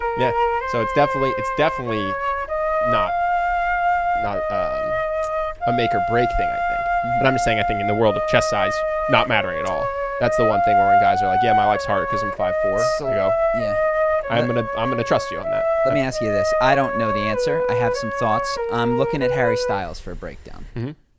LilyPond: \new Staff \with { instrumentName = "flute" } { \time 4/4 \tempo 4 = 97 ais'4 c''2 cis''4 | dis''4 f''2 dis''4~ | dis''4 f''2.~ | f''4 dis''2 cis''4~ |
cis''8 dis''8 f''4 fis''4 cis''4 | dis''4 e''4 dis''4 cis''4~ | cis''4 e''4 dis''4 cis''4 | b'4 cis''4 ais'4 b'4 | }